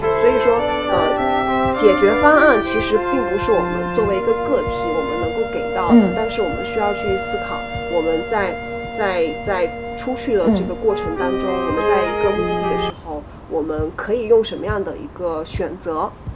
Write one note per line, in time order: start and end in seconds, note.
0.00 0.57 A3
0.00 0.57 E4
0.00 0.88 A4
0.00 0.59 C5
0.57 1.15 B3
0.57 1.45 D4
0.57 1.17 D5
0.88 1.74 G4
1.17 1.76 C4
1.17 1.73 E5
1.46 2.05 C4
1.73 2.35 D4
1.73 2.62 D5
1.73 2.32 F5
2.06 2.33 B3
2.33 2.94 E4
2.33 2.92 G4
2.33 2.93 G5
2.65 4.12 C5
2.93 5.27 F4
2.93 3.52 F4
2.93 4.12 A5
3.52 4.11 F3
4.12 11.17 A#3
4.12 11.46 D5
4.12 11.17 F5
5.27 10.86 A#4
10.88 11.16 G#4
11.16 11.74 C4
11.16 11.75 G4
11.16 12.90 D#5
11.46 12.05 C5
11.74 12.32 G#3
11.74 12.63 G#4
12.05 12.33 A#4
12.33 12.90 F3
12.33 12.90 G#4
12.63 12.90 G4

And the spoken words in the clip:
所以说呃。解决方案其实并不是我们作为一个个体我们能够给到的，嗯。但是我们需要去思考我们在在在出去的这嗯个过程当中，我们在一个目的地的时候，我们可以用什么样的一个选择